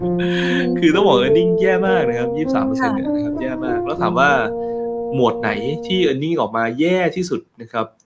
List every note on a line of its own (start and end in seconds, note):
0.00 0.91 F3
0.92 1.22 G3
1.24 1.85 A3
1.85 2.44 A#3
2.44 3.04 C4
3.04 3.34 D4
3.35 3.65 D#4
3.67 3.97 F4
3.97 4.26 F3
4.26 6.09 A#3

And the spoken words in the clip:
คือต้องบอก e a r n i n g แย่มากนะครับยี่สามเปอร์เซ็นเนี่ยนะครับแย่มาก แล้วถามว่า หมวดไหน ที่ e a r n i n g ออกมาแย่ที่สุดนะครับ